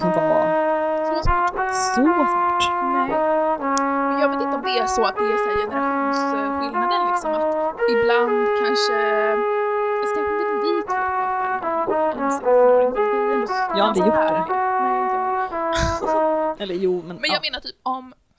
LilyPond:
\new Staff \with { instrumentName = "trombone" } { \time 4/4 \tempo 4 = 116 dis'2~ dis'8 f'8 fis'4 | f'2 dis'4 cis'4~ | cis'4 fis'4 gis'4 cis'4~ | cis'4 f'4 dis'4 ais'4 |
gis'1~ | gis'4 fis'4. e'8 dis'8 cis'8 | b4 gis'4 fis'8 e'8 dis'4 | fis'2 e'4 dis'4 | }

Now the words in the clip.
som var Så smart. så smart? Nej. Men jag vet inte om det är så att det är så generationsskillnaden liksom att ibland kanske, alltså kanske inte vi två pratar med en, en 16-åring för att vi är ändå Jag ganska gjort nära det. det. Nej, inte jag heller. Eller jo, men, Men ja. jag menar typ om,